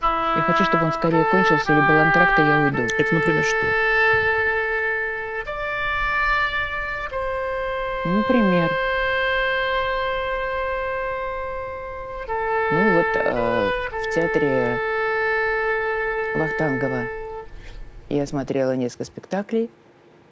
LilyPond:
\new Staff \with { instrumentName = "oboe" } { \time 4/4 \tempo 4 = 110 e'2 a'4 g'4~ | g'4 a'2.~ | a'2 d''2~ | d''4 c''2.~ |
c''1~ | c''2~ c''8 a'4.~ | a'8 b'4 a'2~ a'8~ | a'1 | }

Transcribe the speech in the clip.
я хочу, чтобы он скорее кончился, или был антракт, и я уйду. это, например, что? Например. Ну вот э, в театре Вахтангова я смотрела несколько спектаклей,